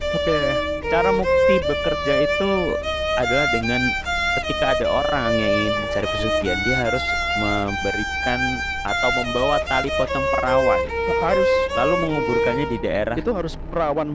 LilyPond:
\new Staff \with { instrumentName = "violin" } { \time 4/4 \tempo 4 = 149 d''2 ais'4 c''4 | d''2. dis''4 | f''4 g''4 f''4 dis''4 | d''2. dis''4 |
fis''4 f''2 g''4~ | g''2 f''4 dis''4 | f''8 dis''8 cis''4 c''4 ais'4 | c''4 cis''4 ais'2 | }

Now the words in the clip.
Oke. Cara Mukti bekerja itu adalah dengan ketika ada orang yang ingin mencari pesugihan, dia harus memberikan atau membawa tali pocong perawan, Harus lalu menguburkannya di daerah itu harus perawan